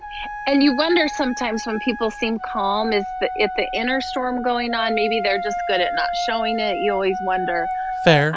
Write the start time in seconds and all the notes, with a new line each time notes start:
0.00 G#5
2.33 F#5
4.67 F5
7.06 F#5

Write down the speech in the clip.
And you wonder sometimes when people seem calm is the it the inner storm going on maybe they're just good at not showing it. You always wonder fair.